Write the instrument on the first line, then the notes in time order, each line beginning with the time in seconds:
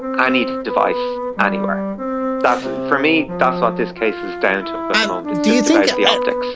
bassoon
0.00 C4
0.66 B3
1.36 G3
1.97 C4
2.60 C3
3.27 F3
3.95 F4
4.59 E4
5.23 D4
5.87 B3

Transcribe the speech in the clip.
any device anywhere. That's for me. That's what this case is down to at the moment. It's do you just think about the uh, optics.